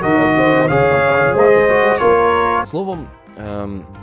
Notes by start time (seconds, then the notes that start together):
0.00 D#3 F#4 A#4 D#5
0.37 C5
0.68 C#3 G#4 C#5 F5
1.33 G#3 C5 D#5
1.69 F#4
1.97 A#3 F4 A#4 C#5